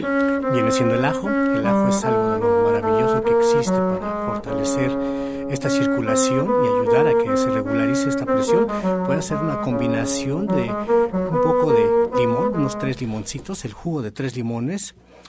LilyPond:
\new Staff \with { instrumentName = "bassoon" } { \time 4/4 \tempo 4 = 149 cis'4 c'2 cis'4 | g4 a4 ais4 a4 | ais4 fis4 gis4 cis4~ | cis2 cis'4 c'4 |
b4 ais4 c'4 cis'4~ | cis'8 c'8 ais8 gis8 fis4 gis4 | cis2 fis8 gis8 ais8 fis8 | b4 ais4 b4 gis4 | }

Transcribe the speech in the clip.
viene siendo el ajo. El ajo es algo de lo maravilloso que existe para fortalecer esta circulación y ayudar a que se regularice esta presión. Puede ser una combinación de un poco de limón, unos tres limoncitos, el jugo de tres limones,